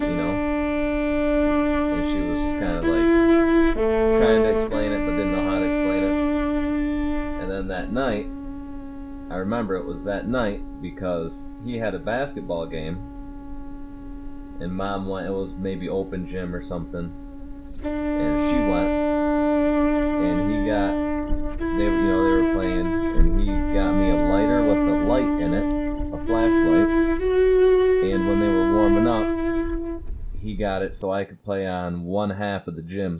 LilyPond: \new Staff \with { instrumentName = "viola" } { \time 4/4 \tempo 4 = 64 d'2. e'4 | a4 d'2. | cis'1~ | cis'1~ |
cis'2. d'4~ | d'2. e'4~ | e'4 d'2. | e'4 fis'4 e'2 | }